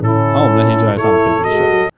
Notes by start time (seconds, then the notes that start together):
0.00 A2 C#4 E4 A4
0.95 A3 E4 A4 C#5
1.42 G#3 F#4 D#5
1.69 F#3